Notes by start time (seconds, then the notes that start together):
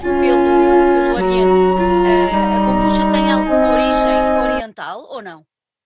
0.00 C#4 F4 C#5 G#5
1.16 F#3 F#4 A#5
1.78 F4
2.31 G3 D#4
3.45 C4 D#5 G#5